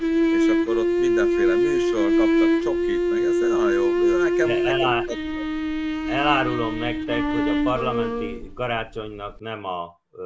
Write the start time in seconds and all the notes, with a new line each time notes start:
0.00 E4
0.66 F4
1.96 E4
2.60 F4
5.09 D#4
7.07 D4
7.74 A#3